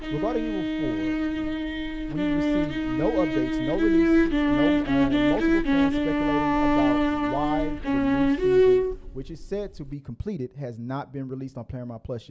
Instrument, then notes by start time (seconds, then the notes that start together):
viola
0.00 D#4
2.15 D4
2.70 D#4
3.77 E4
4.31 D4
4.86 C#4
5.11 D4
5.39 E4
5.64 C#4
5.91 D4
7.84 C#4
8.38 F#4